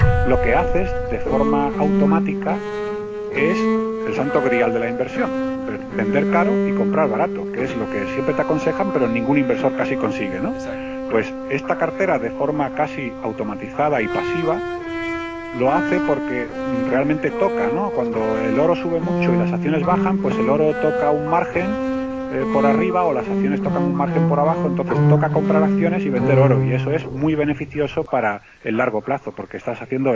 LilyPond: \new Staff \with { instrumentName = "double bass" } { \time 4/4 \tempo 4 = 71 b4. a8 g4 gis4 | a4 b4 c'4 g4~ | g4 c'2.~ | c'1~ |
c'8 f'4 e'4 d'4 c'8~ | c'8 ais4 c'4 f4 g8 | a8 b4 c'4 a4 g8 | f8 e8 f8 d8 g4 c4 | }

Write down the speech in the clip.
lo que haces de forma automática es el santo grial de la inversión, vender caro y comprar barato, que es lo que siempre te aconsejan, pero ningún inversor casi consigue, ¿no? Pues esta cartera de forma casi automatizada y pasiva lo hace porque realmente toca, ¿no? Cuando el oro sube mucho y las acciones bajan, pues el oro toca un margen eh, por arriba o las acciones tocan un margen por abajo, entonces toca comprar acciones y vender oro y eso es muy beneficioso para el largo plazo porque estás haciendo